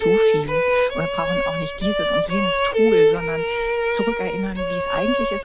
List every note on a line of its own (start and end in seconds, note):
0.00 0.45 A4
0.47 0.89 B4
0.89 1.80 C#5
1.81 2.26 D5
2.29 2.73 C#5
2.73 3.16 A4
3.16 4.52 A#4
4.55 5.43 C#5